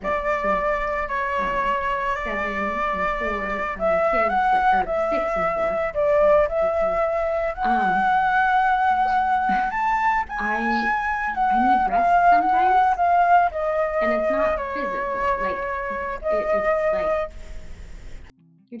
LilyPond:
\new Staff \with { instrumentName = "flute" } { \time 4/4 \tempo 4 = 111 d''2 cis''2 | d''2. e''4 | fis''4 e''2 d''4 | e''2 fis''2~ |
fis''2 a''4 gis''4~ | gis''4 fis''4 f''4 fis''4 | f''4 dis''2 cis''4~ | cis''2 dis''2 | }